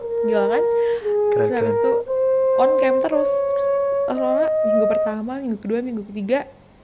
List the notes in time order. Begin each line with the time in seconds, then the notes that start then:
0.00 A#4
1.01 G#4
1.51 A#4
2.06 C5
3.09 C#5
4.14 D#5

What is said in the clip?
Gila kan keren Terus habis keren. itu on cam terus Terus lama minggu pertama, minggu kedua, minggu ketiga